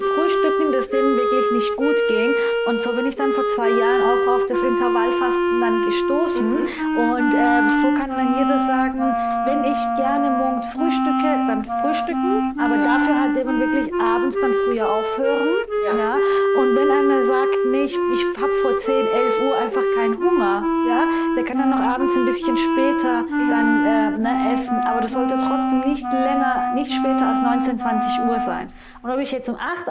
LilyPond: \new Staff \with { instrumentName = "clarinet" } { \time 4/4 \tempo 4 = 67 g'4 gis'4 ais'4. gis'8 | g'4 f'2~ f'8 dis'8 | d'4 c'4 ais2 | c'4 ais8 c'8 d'4 dis'8 f'8 |
g'8 a'8 ais'8 gis'8 g'2 | f'8 g'8 a'4 g'8 f'8 e'4 | c'8 f'8 e'4 d'4 c'8 b8 | c'4 b4 c'4 b4 | }